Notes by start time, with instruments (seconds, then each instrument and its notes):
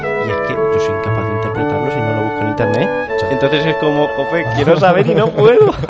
0.00 tuba G#3, trombone B3, horn B4, trumpet E5
0.28 trombone E4, trumpet D5
0.50 tuba A3, horn A4, trumpet C#5
1.06 tuba A2
1.53 tuba D3, trombone D4, trumpet F#5
2.03 tuba D4
2.56 tuba B3, horn B4, trumpet G#5
3.06 tuba A3, trombone E4, horn C#5, trumpet A5